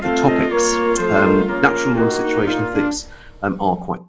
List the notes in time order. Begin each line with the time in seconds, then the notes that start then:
0.00 A3 C4 F4 F5
0.26 D#5
0.49 A#3 C#5
0.96 F3 A3 C5
1.22 D#3
1.46 C#3 A#3 A#4
1.96 D#3 F#4
2.20 D#4
2.43 A#2 F4
2.73 D4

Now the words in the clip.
the topics. Um, natural law and situation ethics um, are quite